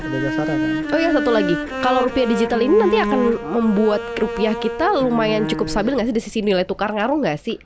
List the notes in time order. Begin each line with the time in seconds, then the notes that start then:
0.00 D#4
0.83 D4
1.70 C4
2.08 A#3
2.50 G#3
3.32 A#3
5.01 D#3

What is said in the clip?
pada dasarnya kan Oh ya satu lagi, kalau rupiah digital ini nanti akan membuat rupiah kita lumayan cukup stabil nggak sih di sisi nilai tukar ngaruh nggak sih?